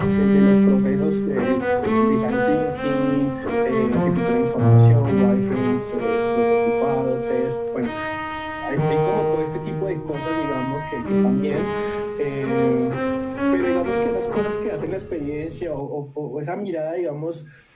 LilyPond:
\new Staff \with { instrumentName = "double bass" } { \time 4/4 \tempo 4 = 130 g2. c'8 b8 | a4 b4 c'4. ais8 | a8 f8 ais4 ais,4 g4 | gis4 ais2.~ |
ais4 dis'2 dis4~ | dis2 dis'2 | g4 gis2 ais4 | c'4 cis'8 c'8 ais4 gis4 | }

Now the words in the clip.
de, los procesos de design thinking, eh, arquitectura de información, wireframes, eh, prototipado, test, bueno, hay, como todo este tipo de cosas, digamos, que, que están bien. Eh, pero digamos que esas cosas que hacen la experiencia o, esa mirada, digamos,